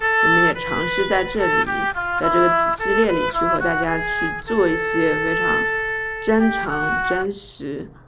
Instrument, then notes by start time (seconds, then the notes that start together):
oboe
0.00 A4
0.54 B4
1.38 A4
1.66 G4
1.94 F4
2.21 E4
2.78 A4
3.08 B4
3.33 E4
3.59 F#4
3.86 G#4
4.46 A4
6.38 G4
6.68 F#4